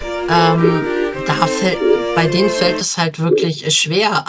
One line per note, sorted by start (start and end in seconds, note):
0.00 0.58 A#3
0.00 0.56 F4
0.00 0.29 A#4
0.00 0.26 D5
0.29 0.57 A4
0.29 0.58 C5
0.56 0.84 D#4
0.56 0.82 G4
0.56 1.42 G4
0.56 1.13 A#4
0.82 1.13 D4
0.82 1.10 F4
1.13 1.70 C4
1.13 1.70 D#4
1.13 1.69 C5
1.42 1.71 A4
1.70 2.26 A#3
1.70 2.56 F4
1.70 2.24 A#4
1.70 2.26 D5
2.24 2.81 A3
2.24 2.80 C5
2.24 2.81 C5
2.56 2.81 D#4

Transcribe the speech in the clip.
Ähm, da fällt, bei denen fällt es halt wirklich schwer.